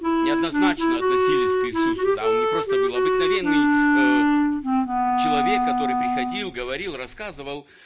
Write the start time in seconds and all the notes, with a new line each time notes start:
0.00 E4
0.49 D4
0.77 E4
0.98 F#4
1.70 E4
1.95 F#4
2.04 G4
2.20 A4
2.66 G4
2.91 F#4
3.41 D4
4.62 C4
4.85 B3